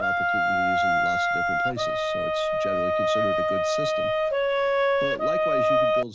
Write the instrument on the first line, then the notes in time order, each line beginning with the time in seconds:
clarinet
0.00 F5
1.76 D#5
4.31 C#5
5.18 D#5